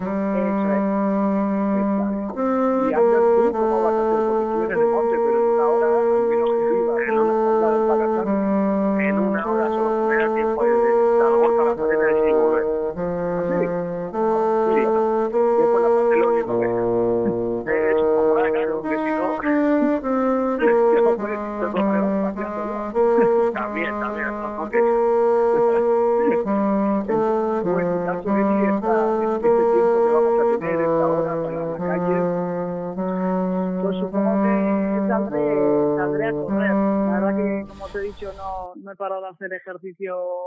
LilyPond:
\new Staff \with { instrumentName = "bassoon" } { \time 4/4 \tempo 4 = 51 g2 c'8 ais8 a4 | ais2 a4 g4 | a4 ais4 dis4 f4 | a4 ais4 ais,4 dis4 |
dis'8 d'8 c'8 ais8 gis8 g8 gis8 ais8 | gis4 ais4. g8 a8 f8 | g8 a8 ais4 e4 f4 | fis4 g4 d4 g4 | }